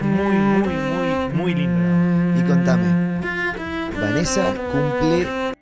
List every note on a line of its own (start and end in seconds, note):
0.00 0.64 G3
0.64 1.29 C4
1.31 3.22 F3
3.22 3.55 F4
3.57 3.90 E4
3.95 4.24 D4
4.24 4.56 C4
4.56 5.21 B3
5.23 5.54 C4